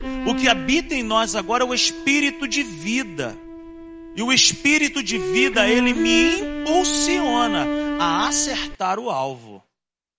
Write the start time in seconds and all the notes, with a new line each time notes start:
0.02 C4
0.85 E4
5.09 F#4
5.54 B3
5.95 E4
6.38 D4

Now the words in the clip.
O que habita em nós agora é o espírito de vida. E o espírito de vida, ele me impulsiona a acertar o alvo.